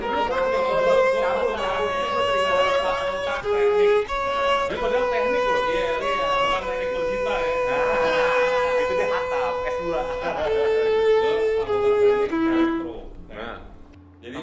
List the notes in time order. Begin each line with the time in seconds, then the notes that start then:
0.00 A#4
0.30 C5
1.57 C#5
3.42 G#4
4.07 C#5
4.76 B4
6.00 C#5
6.61 B4
10.44 A4
11.66 G#4
12.31 E4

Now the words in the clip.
Dulu nggak sering gua cabut cabut itu gua sering bolos Fakultas teknik. Nah, Dia padahal teknik loh. Iya, Iya. bukan teknik bercinta ya. Nah, itu dia hatam S2. Gue fakultas teknik elektro. Nah. Jadi